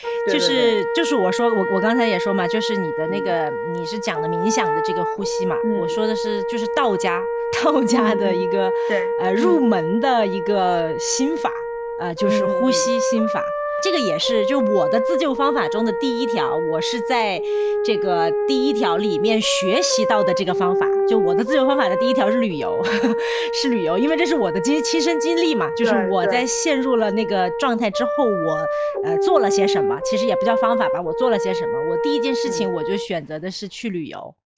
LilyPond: \new Staff \with { instrumentName = "horn" } { \time 4/4 \tempo 4 = 58 ais'1 | a'4 ais'2.~ | ais'2.~ ais'8. c''16~ | c''8. d''4 c''4 ais'4~ ais'16~ |
ais'8. gis'2 cis''8 c''8 g'16~ | g'8. c''4 ais'2~ ais'16~ | ais'2. d''4 | g'4 c''4 ais'2 | }